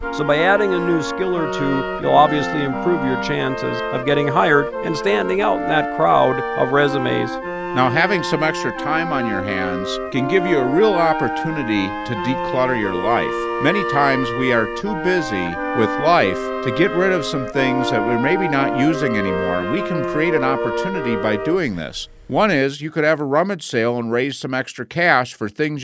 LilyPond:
<<
  \new Staff \with { instrumentName = "flute" } { \time 4/4 \tempo 4 = 89 ais'4 cis''4 dis''4 f''4~ | f''4 dis''4 d''4 c''4 | f''4 g''2 a''4~ | a''4 g''4 dis''4 f''4 |
g''4 gis''4 a''4 ais''4~ | ais''2 g''2 | dis''2 f''4 g''8 f''8 | dis''2 d''4 dis''4 | }
  \new Staff \with { instrumentName = "oboe" } { \time 4/4 f'2 ais'4 a'4 | ais'4 c''4 ais'4 c''8 ais'8 | a'4 d''4 c''2~ | c''2.~ c''8 ais'8~ |
ais'4 c''2 d''4~ | d''2 ais'8 c''8 d''4 | c''2 ais'2 | c''2 ais'2 | }
  \new Staff \with { instrumentName = "clarinet" } { \time 4/4 cis'2 fis'4 c'4~ | c'4 f'2.~ | f'2 e'4 f'4~ | f'4 e'8 f'8 g'4 f'4 |
dis'2 f'2~ | f'2 dis'4 d'4 | g'4 gis'4 f'4 dis'8 f'8 | g'4 f'2 g'4 | }
  \new Staff \with { instrumentName = "bassoon" } { \time 4/4 ais2 fis4 f4 | g4 a4 ais4 a4 | d'4 ais4 c'4 f4~ | f4 c'2 d'4 |
dis'4 gis4 f4 ais4~ | ais2 dis'4 b4 | c'2 d'4 dis'8 d'8 | c'8 ais8 gis8 f8 ais4 dis4 | }
>>